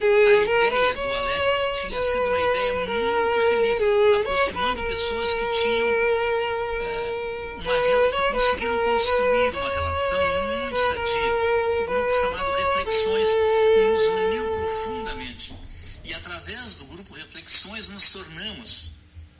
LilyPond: \new Staff \with { instrumentName = "violin" } { \time 4/4 \tempo 4 = 126 gis'4 ais'8 b'8 cis''2 | b'2 ais'2 | gis'4 cis''8 b'8 ais'2~ | ais'1 |
b'4 cis''8 b'8 ais'4 b'4 | cis''2~ cis''8 b'8 ais'4~ | ais'4 b'4 cis''4 a'4~ | a'1 | }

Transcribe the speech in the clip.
a ideia do Alex tinha sido uma ideia muito feliz, aproximando pessoas que tinham é, uma que conseguiram construir uma relação muito sadia. O grupo chamado Reflexões nos uniu profundamente e através do grupo Reflexões nos tornamos